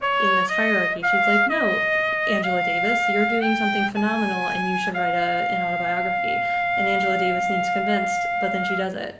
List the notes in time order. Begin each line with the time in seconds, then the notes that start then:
0.01 C#5
0.48 D#5
1.02 F5
1.49 D#5
2.43 F5
3.40 G5
3.95 G#5
4.93 F5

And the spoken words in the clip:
in this hierarchy. She's like no angela davis you're doing something phenomenal and you should write a, an autobiography. And angela davis needs convinced but then she does it.